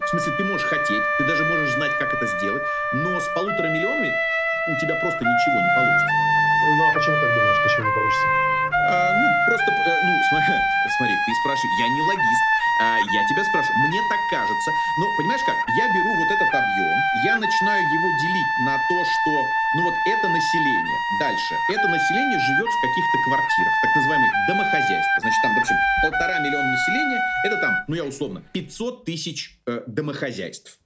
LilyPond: \new Staff \with { instrumentName = "trumpet" } { \time 4/4 \tempo 4 = 69 d''1 | e''2 f''4 a''4 | d''4 c''4 f''4 g''4~ | g''8 gis''8 ais''4 a''8 ais''8 a''4 |
ais''2 a''4 g''4 | a''1 | ais''4 g''4 ais''4 a''4 | g''4 a''8 g''8 fis''2 | }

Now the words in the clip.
В смысле, ты можешь хотеть, ты даже можешь знать, как это сделать, но с полутора миллионами у тебя просто ничего не получится. Ну а почему так думаешь? Почему не получится? А, ну, просто, э, ну, смотри, смотри, ты спрашиваешь, я не логист, а, я тебя спрашиваю, мне так кажется, но понимаешь как, я беру вот этот объем, я начинаю его делить на то, что ну вот это население. Дальше. Это население живет в каких-то квартирах, так называемые домохозяйства. Значит, там, допустим, полтора миллиона населения, это там, ну я условно, 500 тысяч э, домохозяйств.